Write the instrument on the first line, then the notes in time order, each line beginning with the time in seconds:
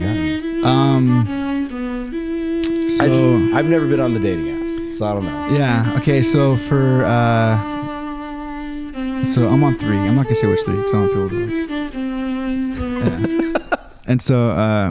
viola
0.00 D#4
0.42 E4
1.06 D4
1.25 C#4
1.70 B3
2.12 E4
5.20 D4
5.63 C4
5.84 D4
6.07 E4
6.50 D4
8.93 C4
9.36 E4
9.79 D4
10.24 A4
10.65 G4
11.30 F4
11.48 E4
11.68 D4
11.93 C4
12.77 B3
13.17 E4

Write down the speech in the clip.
gotten? Um. So I I've never been on the dating apps, so I don't know. yeah, okay. So for uh, so I'm on three. I'm not gonna say which three because I want people to like. Yeah. and so uh,